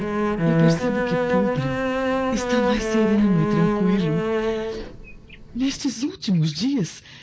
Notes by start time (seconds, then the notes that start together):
0.00 G#3
0.38 E3
0.78 B3
1.58 C4
2.37 B3
2.78 A3
3.20 G#3
3.99 A3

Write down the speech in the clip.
eu percebo que Públio está mais sereno e tranquilo. Nestes últimos dias,